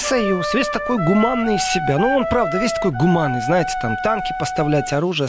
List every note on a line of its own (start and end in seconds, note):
0.02 0.96 D5
0.96 1.43 E5
1.43 1.92 F#5
1.95 2.17 G5
2.17 2.90 E5
2.92 4.99 F#5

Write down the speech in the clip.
Союз, весь такой гуманный из себя. Ну, он, правда, весь такой гуманный. Знаете, там танки поставлять, оружие